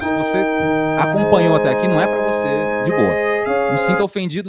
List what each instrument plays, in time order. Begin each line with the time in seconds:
0.00 tuba D#4, trombone D#4, horn A#4, trumpet G5
0.59 tuba D#3
1.15 tuba G#3, horn C5, trumpet G#5
2.88 trombone G#4, trumpet D#5
3.45 tuba C#4, horn C#5, trumpet F5
3.74 horn C5